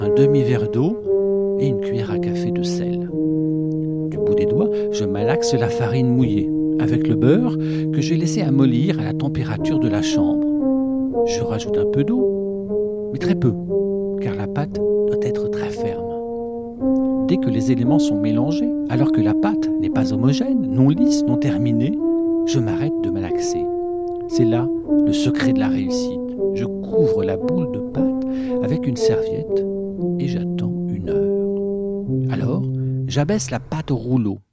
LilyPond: \new Staff \with { instrumentName = "tuba" } { \time 4/4 \tempo 4 = 58 gis4 g4 f4 dis4 | gis4 ais4 dis2~ | dis4~ dis16 dis'8 d'8 c'8 ais8 gis8 g16~ | g16 gis8 f8 g4 gis4 ais8.~ |
ais16 c'4 d'4 dis'4 c'8.~ | c'16 d'4 e'4~ e'16 f'4 e'8 | d'8 c'8 b8 g8 a8 b8 c'8 b8 | a8 g8 f4 g4 c4 | }